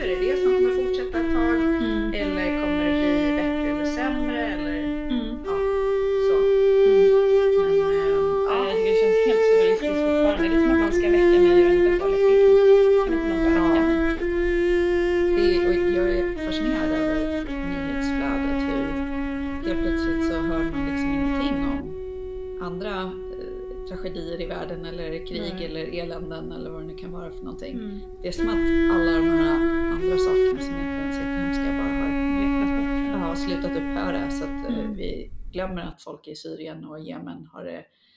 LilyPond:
\new Staff \with { instrumentName = "viola" } { \time 4/4 \tempo 4 = 55 fis'4 e'4 d'2~ | d'4 g'2. | a'4 d'8 e'8 f'4 g'4 | e'4 f'2 dis'4 |
cis'2 e'4 cis'4 | fis'1~ | fis'2 e'4. fis'8 | cis'1 | }